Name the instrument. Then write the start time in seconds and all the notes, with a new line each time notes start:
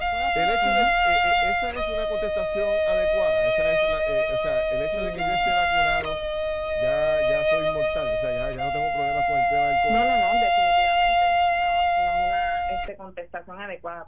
violin
0.00 F5
1.75 D#5
5.17 F5
6.04 D#5
8.57 F5